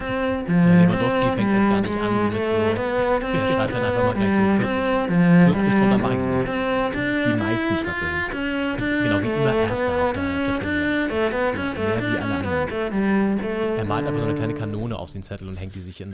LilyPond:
\new Staff \with { instrumentName = "cello" } { \time 4/4 \tempo 4 = 130 c'4 f4 c'4 g4 | gis4 a4 b4 c'4 | b4 g4 c'4 f4 | g4 c4 c'4 d'4 |
e'4 f'4 cis'4 d'4 | a4 b4 cis'4 d'4 | a8 b8 cis'8 a8 d'8 cis'8 b8 a8 | g4 a4 d2 | }